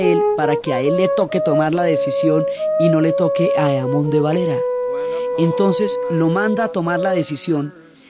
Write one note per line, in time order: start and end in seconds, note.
0.01 0.39 G#4
0.39 0.61 A#4
0.65 0.84 C5
0.84 1.27 C#5
1.28 1.70 D#5
1.71 2.56 C#5
2.56 2.99 D#5
2.99 3.81 C#5
3.81 4.03 B4
4.04 4.25 A#4
4.25 6.80 B4
6.82 7.23 C#5